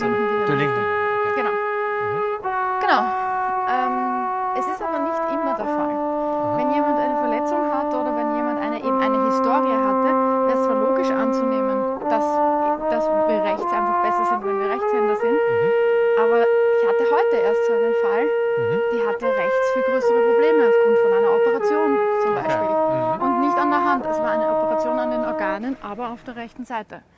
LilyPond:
\new Staff \with { instrumentName = "trombone" } { \time 4/4 \tempo 4 = 75 gis'2. fis'4~ | fis'2 e'4 d'4~ | d'2. c'4~ | c'2. d'4 |
dis'4 f'4 g'8 gis'8 ais'4~ | ais'1 | c''4 ais'2 gis'4 | dis'4 f'4 dis'2 | }